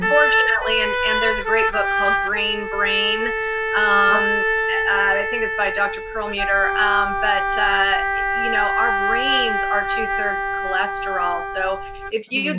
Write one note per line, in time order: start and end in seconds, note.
0.00 0.58 A4
0.61 1.44 B4
1.44 1.72 A4
1.72 2.29 G4
2.32 6.36 A4
6.36 12.12 G4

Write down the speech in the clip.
unfortunately, and and there's a great book called Grain Brain. Um, uh, I think it's by Dr. Perlmutter. Um, but uh, you know, our brains are two thirds cholesterol. So if you mm.